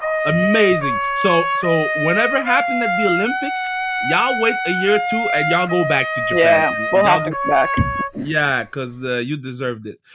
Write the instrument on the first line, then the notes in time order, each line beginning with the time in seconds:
trumpet
0.00 D#5
0.81 C#5
1.62 D#5
2.45 F5
3.24 F#5
4.86 F5
5.68 D#5
7.31 C#5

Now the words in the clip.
Amazing. So so whenever happened at the Olympics, y'all wait a year or two and y'all go back to Japan. Yeah, we'll Y'all have to go back. yeah, because uh, you deserved it.